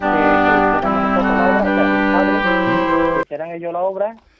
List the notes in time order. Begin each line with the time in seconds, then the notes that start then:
0.00 G2 B3 D4 G4
0.82 G3 C4 E4
1.20 F#4 A4
1.61 D4 G4 B4
2.43 F#3 E4 C5
2.85 E3